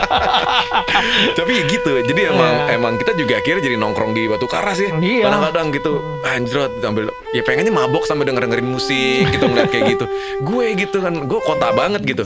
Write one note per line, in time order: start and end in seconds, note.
0.00 7.22 B4
7.24 8.28 A4
8.29 11.37 G4
11.37 11.89 C5